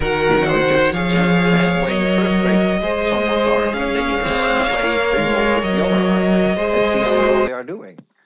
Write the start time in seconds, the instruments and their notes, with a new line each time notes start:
0.00 cello D#3, viola F#4, violin A#4 F#5
0.48 violin C5
0.92 cello F3, viola G#4, violin C#5 F5
1.85 cello F#3, viola A#4, violin D#5
2.80 cello G#3, viola G#4, violin C5
3.73 cello C#4, violin C#5 F5
4.21 cello C4
4.69 cello A#3, viola A#4
5.16 cello G#3
5.62 cello F#3, violin D#5
6.55 cello G#3, viola G#4, violin C5
7.04 viola F#4